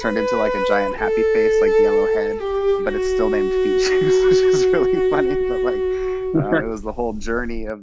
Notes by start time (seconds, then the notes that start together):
0.00 B4
0.97 A4
2.39 G4
2.85 F#4